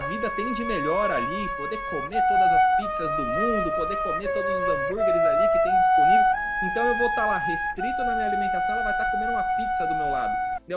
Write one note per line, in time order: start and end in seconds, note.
0.00 2.10 C#5
2.11 2.81 F#5
2.81 4.22 D#5
4.23 4.93 C#5
4.96 5.66 E5
5.66 6.33 F#5
6.33 7.74 G#5
7.78 10.58 F#5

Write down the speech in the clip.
vida tem de melhor ali, poder comer todas as pizzas do mundo, poder comer todos os hambúrgueres ali que tem disponível. Então eu vou estar tá lá restrito na minha alimentação, ela vai estar tá comendo uma pizza do meu lado. É